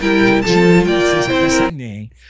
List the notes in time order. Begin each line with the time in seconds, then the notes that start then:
0.00 G3 E4 A#4 G5
0.41 F3 F4 A4 A5
0.84 A#3 D5 G5
1.27 C4 E4 C5
1.50 A#4